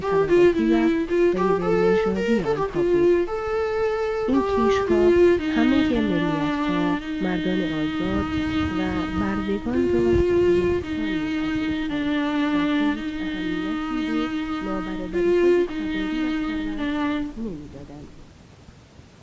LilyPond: \new Staff \with { instrumentName = "viola" } { \time 4/4 \tempo 4 = 111 g'8 f'8 e'4 f'8 g'8 a'4 | ais'8 a'16 g'16 f'4 a'2 | g'4 f'4 dis'4 d'4~ | d'4 dis'2.~ |
dis'2 f'2 | dis'2 d'2 | dis'1 | f'4 dis'2 d'4 | }